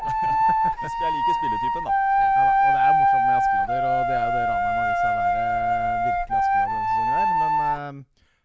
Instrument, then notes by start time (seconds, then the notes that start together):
flute
0.00 A5
0.76 A#5
1.85 G5
3.66 F5
6.29 G5
6.66 A5